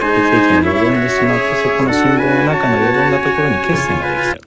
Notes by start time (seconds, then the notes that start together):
0.00 G#3 D#4 C5 G#5
0.62 C#4 E4 C#5 E5
0.95 F#4
1.26 G#4
1.86 D4 F#4 A4 F#5
2.17 B4 G#5
2.48 C#4 C#5 A5
2.79 B3
3.10 C#4 G#5
3.73 C#3 F4
4.02 B4